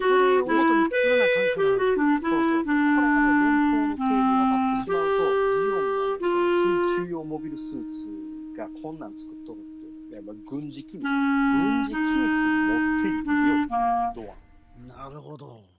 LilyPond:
\new Staff \with { instrumentName = "clarinet" } { \time 4/4 \tempo 4 = 136 fis'4 e'4 b'4. g'8 | fis'8 d'8 e'4 d'2~ | d'4 c'2 g'4~ | g'2 f'2 |
dis'1~ | dis'1~ | dis'4 cis'2 dis'4~ | dis'2 d'4 ais4 | }